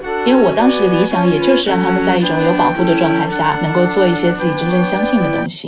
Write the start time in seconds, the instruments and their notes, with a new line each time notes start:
0.00 cello D4, viola F#4, saxophone A4, trumpet F#5
0.28 cello C#4, trumpet G#5
0.56 cello B3, saxophone D5
1.08 cello C#4, viola F4, saxophone C#5
1.37 saxophone B4
1.64 cello F#3, viola C#4, saxophone A4, trumpet F#5
2.19 cello B3, viola D4, saxophone B4, trumpet G5
2.74 cello C#4, viola E4, saxophone A4
3.26 viola D4, trumpet F#5
3.32 cello D4
4.36 cello B3, saxophone B4, trumpet G5
4.66 saxophone C#5
4.92 saxophone D5
5.18 viola E4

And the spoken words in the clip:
因为我当时的理想，也就是让他们在一种有保护的状态下，能够做一些自己真正相信的东西。